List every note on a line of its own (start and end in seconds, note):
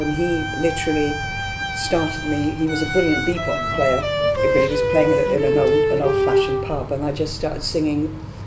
0.00 2.66 G5
2.66 3.34 F#5
3.36 4.02 E5
4.02 4.35 D5
4.35 4.69 C5
4.69 5.36 B4
5.38 6.02 A4
6.02 6.70 G4